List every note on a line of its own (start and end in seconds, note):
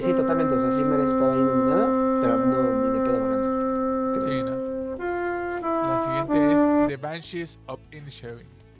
0.00 4.98 C4
4.98 5.61 F4
5.61 6.26 E4
6.27 6.89 D4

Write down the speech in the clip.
Sí, totalmente, o sea, sí merece estar ahí nominada, pero no ni de pedo va a ganar. Sí, ¿no? La siguiente es The Banshees of Inisherin.